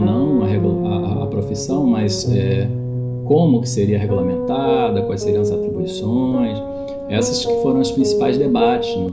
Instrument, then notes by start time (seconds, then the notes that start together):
tuba
0.00 F#3
0.55 F3
1.12 C#3
1.68 F#3
2.25 B2
4.08 B3
4.63 A#3
5.19 G#3
5.73 F#3
6.31 C#4
7.15 B3
7.44 A#3
7.98 G#3
8.57 A#3